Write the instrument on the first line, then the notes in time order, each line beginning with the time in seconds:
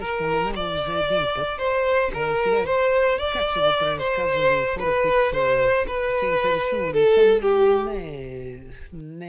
violin
0.00 A#4
0.55 D5
1.58 C5
2.14 A#4
2.65 C5
3.18 D5
3.98 C5
4.79 B4
5.32 C5
5.87 B4
6.93 A4
7.41 G4